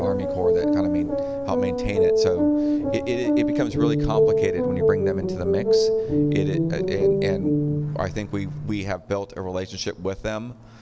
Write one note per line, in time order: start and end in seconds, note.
0.00 0.20 B3
0.20 0.40 C#4
0.40 0.61 A3
0.61 1.05 D4
1.08 1.50 C#4
1.50 1.93 B3
1.94 2.36 A3
2.36 2.80 D4
2.83 3.24 C#4
3.24 3.68 D4
3.73 4.12 D3
4.12 4.56 A3
4.56 4.78 B3
4.78 4.99 A3
4.99 5.21 G3
5.21 5.43 F#3
5.43 5.64 G3
5.64 6.08 A3
6.09 6.51 D3
6.51 6.73 E3
6.76 6.98 F#3
6.99 7.41 G3
7.41 7.84 D3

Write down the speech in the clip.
Army Corps that kind of main, help maintain it. So it, it, it becomes really complicated when you bring them into the mix. It, it and and I think we we have built a relationship with them,